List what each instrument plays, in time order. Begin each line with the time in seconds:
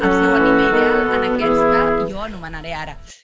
0.00 bassoon F#3, viola C#4, oboe F#4, clarinet A4
0.35 bassoon E3
0.69 bassoon D#3, viola B3
1.03 bassoon B2
1.39 bassoon E3, oboe E4, clarinet G#4